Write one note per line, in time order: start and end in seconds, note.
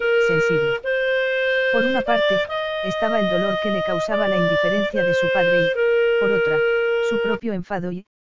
0.00 0.80 A#4
0.83 2.05 C5
2.05 2.46 D5
2.47 4.09 D#5
4.09 4.92 D5
4.93 5.75 C5
5.75 7.39 A#4